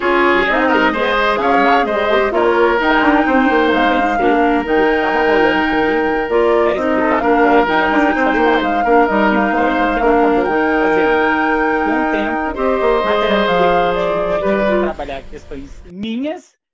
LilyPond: <<
  \new Staff \with { instrumentName = "flute" } { \time 4/4 \tempo 4 = 129 cis''4 dis''2 f''4 | dis''4 cis''4 g''2 | f''2 g''2~ | g''4. d''4 dis''4 f''8~ |
f''8 g''2 f''4 dis''8 | f''2~ f''8 g''4.~ | g''2. dis''4~ | dis''4 f''4 d''2 | }
  \new Staff \with { instrumentName = "oboe" } { \time 4/4 gis'4. ais'8 c''4 cis''4 | c''4 ais'2 c''4~ | c''4 ais'2.~ | ais'2. a'8 ais'8~ |
ais'4. c''4. ais'4~ | ais'8 c''4 ais'2~ ais'8~ | ais'2. c''4~ | c''2. b'4 | }
  \new Staff \with { instrumentName = "clarinet" } { \time 4/4 f'4 dis'4 gis'2~ | gis'8 g'8 f'4 dis'2~ | dis'4 d'4 dis'2~ | dis'4. f'4 dis'4 d'8~ |
d'8 dis'2~ dis'8 d'8 dis'8~ | dis'4. d'4 dis'4.~ | dis'2. g'4 | gis'2. g'8 f'8 | }
  \new Staff \with { instrumentName = "bassoon" } { \time 4/4 cis'4 c'4 gis4 cis'4 | gis4 ais4 dis'8 d'8 c'8 ais8 | gis4 ais4 dis2~ | dis4. ais4 c'4 ais8~ |
ais8 dis'8 d'8 c'8 ais8 gis8 ais8 g8~ | g8 gis4 ais4 dis4.~ | dis4. dis'4. c'8 ais8 | gis8 g8 f2 g4 | }
>>